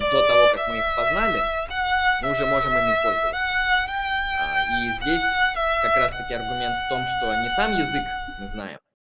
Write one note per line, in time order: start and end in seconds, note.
0.00 0.54 D5
0.57 1.68 E5
1.70 2.22 F#5
2.22 3.32 E5
3.32 3.87 F#5
3.87 4.98 G5
5.01 5.55 F#5
5.55 6.11 E5
6.11 8.61 F#5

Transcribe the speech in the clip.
до того, как мы их познали, мы уже можем ими пользоваться. А, и здесь как раз-таки аргумент в том, что не сам язык мы знаем